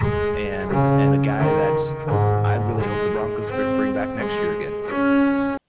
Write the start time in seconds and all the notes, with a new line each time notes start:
0.01 G#3
0.71 C#3
1.41 D#3
2.10 G#2
2.80 G#3
3.49 C4
4.19 G#3
4.91 C#4